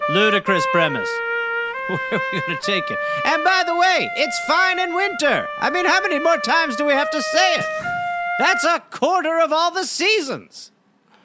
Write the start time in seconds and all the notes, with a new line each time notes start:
0.00 D5
0.46 C5
0.87 A#4
1.73 C5
2.62 D5
3.48 F5
5.23 D5
6.94 D#5
7.83 F5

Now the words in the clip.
Ludicrous premise. Where are we going to take it? And by the way, it's fine in winter. I mean, how many more times do we have to say it? That's a quarter of all the seasons.